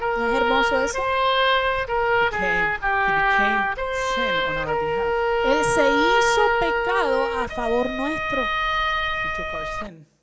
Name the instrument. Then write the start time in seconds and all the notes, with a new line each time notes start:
oboe
0.00 A#4
0.93 C5
1.87 A#4
2.31 G#4
2.82 G4
3.76 C5
4.66 A#4
7.49 D#5